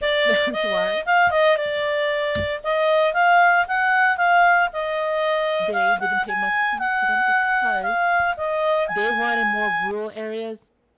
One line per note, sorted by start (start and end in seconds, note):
0.01 0.52 D5
0.52 1.04 D#5
1.05 1.30 F5
1.30 1.57 D#5
1.57 2.61 D5
2.63 3.13 D#5
3.13 3.65 F5
3.67 4.17 F#5
4.17 4.69 F5
4.72 5.72 D#5
5.72 5.99 F5
5.99 6.25 F#5
6.28 6.78 G#5
6.78 7.82 F#5
7.82 8.34 F5
8.36 8.87 D#5
8.87 9.91 G#5